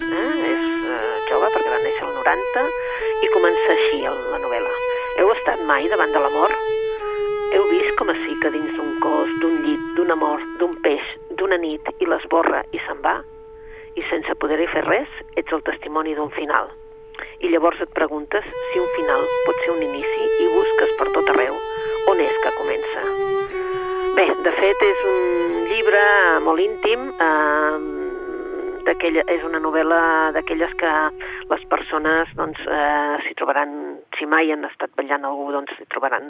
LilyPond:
\new Staff \with { instrumentName = "violin" } { \time 4/4 \tempo 4 = 60 e'4 a'4 b'4 a'4 | b'4. a'4. gis'4 | e'2. a'4~ | a'1~ |
a'2~ a'8 b'4. | a'4 g'8 a'4. g'8 fis'8~ | fis'8 b'4 a'4 fis'4.~ | fis'1 | }